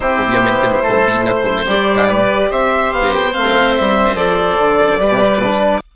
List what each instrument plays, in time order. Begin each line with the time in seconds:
0.00 bassoon C4, trombone E4, oboe G4, violin C5
0.40 bassoon B3
0.81 bassoon A3, oboe A4
1.25 oboe C5
1.66 bassoon G3, trombone G4, violin D5
2.08 oboe B4
2.50 bassoon C4, oboe C5, violin E5
2.91 bassoon B3, violin F5
3.14 violin G5
3.32 bassoon A3, trombone C4, violin F5
3.75 bassoon G3, violin E5
4.15 bassoon F3, trombone A4, violin D5
4.57 bassoon D3
4.98 bassoon G3, trombone G4, oboe B4
5.42 trombone D4